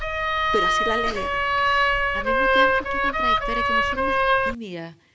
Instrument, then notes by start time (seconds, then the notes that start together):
oboe
0.00 D#5
1.14 C#5
2.24 C5
2.84 C#5
3.12 D#5
3.40 C#5
3.95 C5